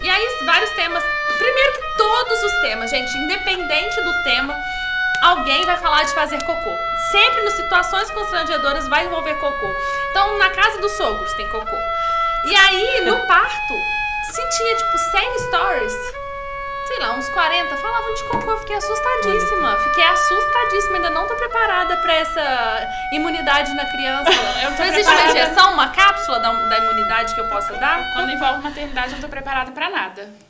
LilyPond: \new Staff \with { instrumentName = "oboe" } { \time 4/4 \tempo 4 = 67 dis''4 d''4 dis''8 f''8 fis''4 | f''4 fis''4 dis''8 cis''8 e''4~ | e''4 dis''4 cis''2 | dis''4 e''4 fis''4 gis''4 |
e''4 b'4 cis''2~ | cis''4 d''2. | e''4 fis''2.~ | fis''4 e''2 fis''4 | }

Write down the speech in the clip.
E aí, vários temas. Primeiro que todos os temas, gente, independente do tema, alguém vai falar de fazer cocô. Sempre nas situações constrangedoras vai envolver cocô. Então, na casa dos sogros tem cocô. E aí, no parto, se tinha, tipo, 100 stories, sei lá, uns 40 falavam de cocô. Eu fiquei assustadíssima. Fiquei assustadíssima. Ainda não tô preparada pra essa imunidade na criança. Eu tô não existe uma injeção, uma cápsula da, da imunidade que eu possa dar? Quando envolve maternidade, eu não tô preparada pra nada.